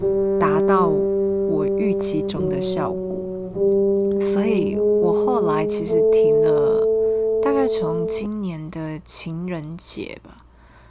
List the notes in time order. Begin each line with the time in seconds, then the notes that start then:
0.00 G3
2.36 F#3
3.54 G3
4.71 G#3
5.87 A3